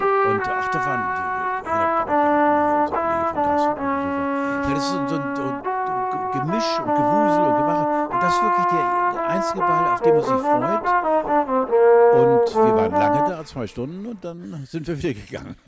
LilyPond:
\new Staff \with { instrumentName = "trombone" } { \time 4/4 \tempo 4 = 144 g'4 fis'2. | e'4 d'2 e'4 | d'4 cis'2.~ | cis'4. fis'2 e'8~ |
e'8 d'2. f'8~ | f'2 e'4 f'4 | ais8 c'8 d'8 e'8 f'8 dis'8 d'8 c'8 | ais2 a4 d'4 | }